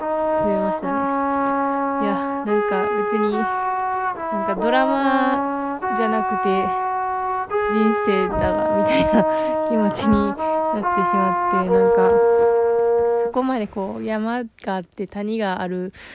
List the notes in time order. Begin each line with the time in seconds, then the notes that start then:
0.00 D#4
0.81 C#4
2.47 G#4
3.31 F#4
4.15 E4
4.59 D#4
4.98 C#4
5.81 F#4
7.50 G#4
8.31 D#4
9.99 C#4
10.37 D#4
10.82 F4
11.66 A#3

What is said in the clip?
増えましたね。いやなんか別になんかドラマじゃなくて人生だがみたいな気持ちになってしまってなんかそこまでこう山があって谷がある